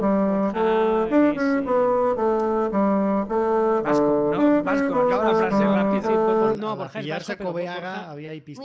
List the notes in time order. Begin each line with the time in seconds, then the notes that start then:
0.00 G3
0.53 A3
1.10 D4
1.34 C#4
1.65 B3
2.15 A3
2.71 G3
3.29 A3
3.84 D3
4.35 D4
4.64 C#4
4.91 B3
5.19 A3
5.49 G3
6.01 A3